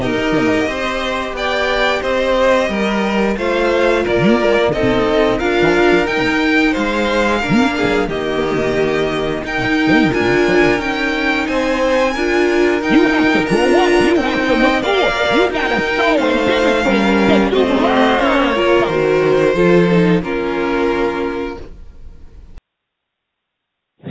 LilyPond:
<<
  \new Staff \with { instrumentName = "violin" } { \time 4/4 \tempo 4 = 89 dis''2 g''4 dis''4~ | dis''4 f''4 d''4 dis''4 | f''4 g''4 f''2 | dis''2 g''4 gis''4 |
g''4 gis''2 g''4 | ais''4 g''4 f''4 g''4 | f''2 dis''4 cis''4 | c''2 ais'2 | }
  \new Staff \with { instrumentName = "violin" } { \time 4/4 ais'4 c''4 d''4 c''4 | ais'4 c''4 ais'4 a'4 | ais'2 c''4 ais'8 gis'8 | g'2 ais'2~ |
ais'4 c''4 ais'2~ | ais'4. dis''8 d''4 ais'4 | c''4 ais'4 c''4. ais'8~ | ais'4 a'4 f'2 | }
  \new Staff \with { instrumentName = "viola" } { \time 4/4 g'1~ | g'4 f'2 dis'4 | f'4 dis'2 d'4 | ais2 dis'4 f'4 |
dis'2 f'4 dis'4 | f'4 dis'4 ais'4 dis'4~ | dis'4 cis'4 c'4 cis'8 f'8 | fis'4 f'8 dis'8 cis'2 | }
  \new Staff \with { instrumentName = "cello" } { \time 4/4 dis'4 c'4 b4 c'4 | g4 a4 ais4 c'4 | d'4 dis'4 gis4 ais4 | dis2 dis'4 d'4 |
cis'4 c'4 d'4 dis'4 | d'4 c'4 ais4 dis'4 | a4 g4 a4 ais4 | dis4 f4 ais2 | }
>>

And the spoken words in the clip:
on the Similac. If you want to be a salty saint, you can't stay a baby forever. You have to grow up. You have to mature. You got to show and demonstrate that you've learned something. You